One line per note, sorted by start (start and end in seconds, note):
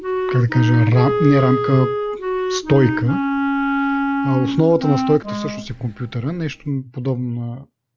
0.00 0.43 F#4
0.48 0.91 D#4
0.91 2.18 G#4
2.18 2.61 F#4
2.62 3.04 D#4
3.04 4.76 C#4
4.77 5.20 C4
5.21 5.64 G#3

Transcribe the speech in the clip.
как да кажа, рам, не рамка, стойка. Uh, основата на стойката всъщност е компютъра, нещо подобно